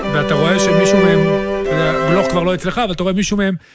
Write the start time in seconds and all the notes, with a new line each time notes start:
0.00 G3 G4 B4 D5
1.64 C4 C5 E5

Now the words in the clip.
ואתה רואה שמישהו מהם, אתה יודע, גלוך כבר לא אצלך, אבל אתה רואה מישהו מהם